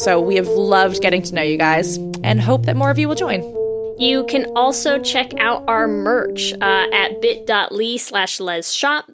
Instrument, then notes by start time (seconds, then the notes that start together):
tuba
0.00 A#3
0.45 A3
0.90 G3
1.09 F3
1.34 D#3
1.78 F3
2.22 A#2
3.10 A#3
3.52 A3
3.98 A#3
4.85 B3
5.31 C#4
5.75 D4
6.18 G3
6.62 A3